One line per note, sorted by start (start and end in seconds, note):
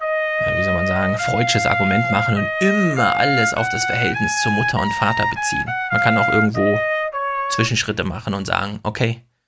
0.00 1.18 D#5
1.18 2.35 F5
2.35 2.95 D#5
2.96 3.55 F5
3.56 4.13 F#5
4.13 4.73 G#5
4.76 5.35 A#5
5.35 5.65 G#5
5.67 5.90 F#5
5.90 6.49 F5
6.54 7.12 D#5
7.12 7.71 C#5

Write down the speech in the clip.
äh, wie soll man sagen, freudsches Argument machen und immer alles auf das Verhältnis zu Mutter und Vater beziehen. Man kann auch irgendwo Zwischenschritte machen und sagen, okay,